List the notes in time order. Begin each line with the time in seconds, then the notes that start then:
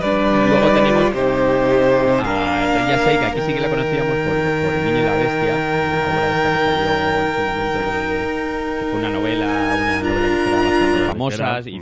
0.00 G3 D4 B4 D5
0.59 D#4
0.87 F4
1.12 C3 D#4 G4 C5
2.24 A#3 D4 A#4 F5
3.35 D#3 D#4 G5
7.83 D#4
9.47 G#5
10.01 D4 F4 A#5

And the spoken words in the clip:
Y luego teníamos a Rey Yasei, que aquí sí que la conocíamos por, por El Niño y la Bestia, la obra esta que salió en su momento de... que fue una novela, una novela ligera bastante novela famosa, ligera, mm.